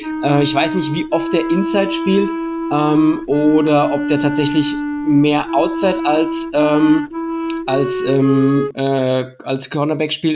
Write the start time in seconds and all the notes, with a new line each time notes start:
0.00 D#4
1.08 E4
3.27 D4
5.44 E4
6.52 D4
7.10 E4
7.64 F#4
8.18 G#4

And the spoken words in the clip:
äh, ich weiß nicht, wie oft der Inside spielt, ähm, oder ob der tatsächlich mehr Outside als ähm, als ähm, äh, als Cornerback spielt.